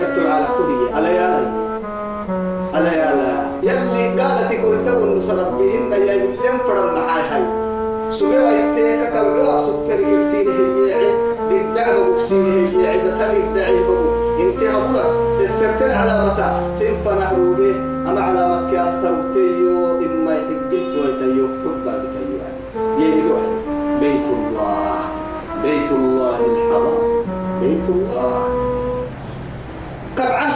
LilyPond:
\new Staff \with { instrumentName = "bassoon" } { \time 4/4 \tempo 4 = 66 cis'8 b8 a4 gis8 fis8 f16 cis8. | fis4 fis,4 b,4 b4 | a4 d'4 d4 d'8 c'8 | ais8 a8 ais8 g8 a4 ais4 |
c'8 ais8 a8 g8 f4 c'4~ | c'1~ | c'4 a4 d'4 dis'4 | e'4 ais4 fis4 b4 | }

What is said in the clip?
التعالى هي. ألا يا لي ألا يا لا. يلي قالت كنت نصر ربهن يا يقول فرم معاي هاي. سجوا يتيك كبعوك سكري كسينه هي بالدعب بكسينه هي عدة بالدعي بقو إنت هبولا السرتين علامة سنف نهرو به. أما علامة كاستر تيو إما يحقلت ويتيو. حبا بتيو يعني. لوحدي بيت الله. بيت الله الحرام. بيت الله. كبعان